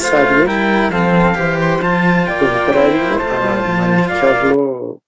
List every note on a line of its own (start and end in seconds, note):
0.00 0.46 A3
0.00 0.45 F4
0.00 0.46 C5
0.00 0.47 F5
0.46 0.89 G3
0.46 0.92 E4
0.46 0.91 A#4
0.46 0.90 G5
0.89 1.35 F3
0.89 1.34 C4
0.89 1.37 A4
0.89 1.59 F5
1.34 1.81 E3
1.34 1.80 G4
1.34 2.29 C5
1.60 1.82 C6
1.81 2.26 F3
1.81 2.72 F4
1.81 2.26 A5
2.26 2.74 A#3
2.26 2.74 D5
2.26 3.17 G5
2.74 2.96 C4
2.74 3.21 E4
2.74 4.08 C5
2.96 3.18 A#3
3.18 3.41 A3
3.18 4.54 F4
3.18 4.08 A5
3.41 3.63 G3
3.66 4.11 F3
4.08 4.54 A#3
4.08 4.54 D5
4.08 4.53 F5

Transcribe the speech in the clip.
sabios, contrario a manejarlo